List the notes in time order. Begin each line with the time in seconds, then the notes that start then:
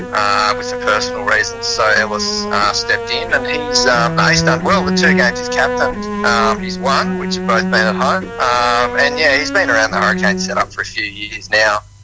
0.00 B3
1.30 A#3
1.94 G#3
2.64 A#3
3.31 B3
3.94 E3
4.61 F#3
5.27 B3
5.94 G#3
6.57 F#3
8.24 A#3
8.57 B3
9.22 C#4
9.90 F#3